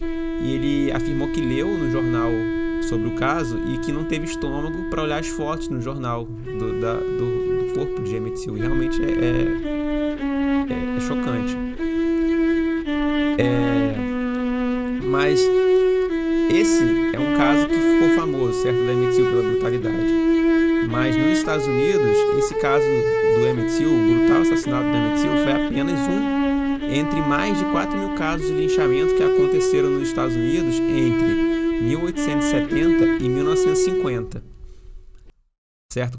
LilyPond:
\new Staff \with { instrumentName = "viola" } { \time 4/4 \tempo 4 = 56 e'1~ | e'2 fis'2 | e'4 d'8 cis'8 b4 e'4 | d'8 cis'8 b4 fis'4 e'4 |
d'8 e'8 fis'4. e'4 dis'8 | gis'4 a'4 e'4 d'4 | cis'4 d'4. fis'4. | e'2 d'8 e'8 fis'4 | }